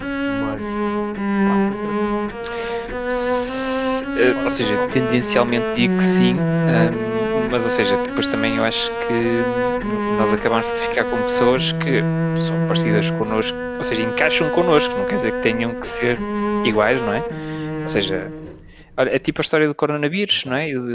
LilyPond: \new Staff \with { instrumentName = "cello" } { \time 4/4 \tempo 4 = 104 cis'4 gis4 g4 gis4 | ais4 b4 c'4 cis'4 | b8 a8 gis8 a8 fis4 e4 | a4 b4 cis'4 ais4 |
b4 gis4 ais4 b4 | e2. b4~ | b2.~ b8 ais8 | gis4 ais4 dis2 | }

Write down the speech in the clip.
mas pá, as tuas características. Tipo, uh, ou seja, tendencialmente digo que sim, mas ou seja, depois também eu acho que nós acabamos por ficar com pessoas que são parecidas connosco, ou seja, encaixam connosco, não quer dizer que tenham que ser iguais, não é? Ou seja, é tipo a história do coronavírus, não é?